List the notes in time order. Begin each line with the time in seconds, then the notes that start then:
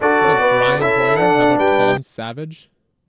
0.00 D4 F#4 A4 D5
0.22 C#4
0.38 B3 B4
0.77 C#4 E4 A4 E5
1.16 D4 F#5
1.57 G3 B4 G5